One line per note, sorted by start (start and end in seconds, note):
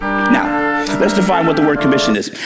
0.00 0.43 G3
0.00 1.29 D4
0.00 0.42 G4
0.00 0.41 A#4
0.41 0.86 D3
0.41 0.86 A4
0.41 0.84 F5
0.86 1.29 G3
0.86 1.29 A#4
0.86 1.72 E5
1.29 1.73 A3
1.29 1.73 C#4
1.29 1.51 A4
1.51 1.72 G4
1.73 2.14 D3
1.73 2.14 A3
1.73 2.14 F4
1.73 2.14 D5